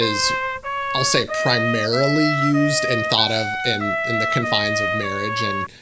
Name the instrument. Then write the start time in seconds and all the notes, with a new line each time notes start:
trumpet
0.00 C5
0.63 C#5
1.28 D#5
1.91 E5
2.53 D#5
3.17 F#5
3.80 E5
4.42 D#5
5.03 C#5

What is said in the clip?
is I'll say primarily used and thought of in, in the confines of marriage and,